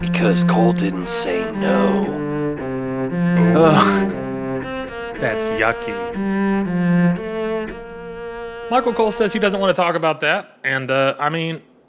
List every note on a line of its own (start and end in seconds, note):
0.00 1.02 F3
1.02 1.27 A#3
1.28 1.53 A3
1.53 2.04 G3
2.06 2.57 D3
2.60 3.10 C3
3.10 3.59 F3
3.59 4.11 G3
4.11 4.62 C3
4.63 4.88 C4
4.88 5.13 A#3
5.17 5.62 A3
5.62 6.13 A#3
6.14 6.65 G3
6.65 7.16 F3
7.16 7.67 A3
7.70 9.73 A#3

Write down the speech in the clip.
Because Cole didn't say no. Ooh, that's yucky. Michael Cole says he doesn't want to talk about that, and uh, I mean,